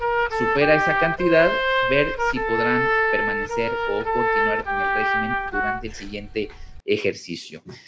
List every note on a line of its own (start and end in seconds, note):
0.00 0.29 A#4
0.30 0.58 A4
0.60 1.17 G4
1.18 2.17 C5
2.17 2.32 A#4
2.35 3.49 A4
3.49 4.05 A#4
4.05 4.62 A4
4.65 5.51 G4
5.52 5.81 F#4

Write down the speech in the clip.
supera esa cantidad, ver si podrán permanecer o continuar en el régimen durante el siguiente ejercicio.